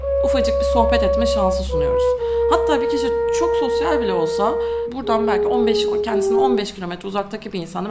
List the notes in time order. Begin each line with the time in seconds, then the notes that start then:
0.00 C#5
1.69 B4
2.18 A#4
5.03 G#4
6.09 G4